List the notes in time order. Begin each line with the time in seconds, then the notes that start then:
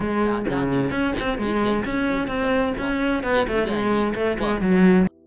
0.00 G#3
0.48 C#3
0.90 C#4
1.19 C4
1.38 G#3
1.84 C#4
2.27 C4
2.78 C#4
3.23 B3
3.47 A3
3.68 G#3
4.14 A3
4.38 G#3
4.60 F#3